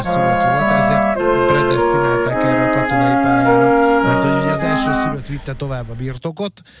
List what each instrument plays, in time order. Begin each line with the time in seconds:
0.00 bassoon F3, clarinet G#3, oboe C#5, flute F5
0.58 bassoon G3, clarinet A#3, flute E5
1.15 bassoon A3, clarinet F4, flute C5, oboe C5
1.72 bassoon A#3, oboe A#4, flute C#5
2.29 bassoon C4, clarinet D#4, oboe G#4, flute D#5
2.87 clarinet C#4, bassoon C#4, flute F5
3.45 bassoon A#3, oboe A#4
4.01 bassoon F#3, flute D#5
4.58 bassoon G#3, clarinet C4, oboe G#4
4.85 oboe F#4